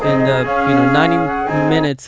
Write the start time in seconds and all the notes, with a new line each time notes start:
0.00 C4 D#4 G#4 D#5
0.42 C#4 F5
1.27 F#5
1.47 C4 D#4 G#5
1.68 F#5
1.80 G#5